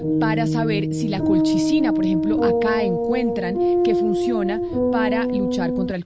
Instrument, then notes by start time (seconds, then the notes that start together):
tuba
0.00 D#3
1.19 D#4
2.37 A#3
3.55 F4
4.72 B3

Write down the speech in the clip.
para saber si la colchicina, por ejemplo, acá encuentran que funciona para luchar contra el